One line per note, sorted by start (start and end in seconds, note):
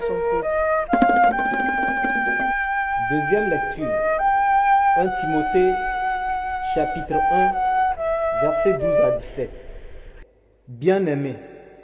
0.00 0.42 A#4
0.42 0.85 D#5
0.88 1.31 F5
1.31 3.77 G5
3.78 4.18 D#5
4.18 5.03 G5
5.03 7.07 F#5
7.10 7.51 G5
7.51 7.94 F#5
7.96 8.79 E5
8.79 9.22 D5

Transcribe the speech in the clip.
son peuple. Deuxième lecture. 1 Timothée chapitre 1 versets 12 à 17. Bien-aimé,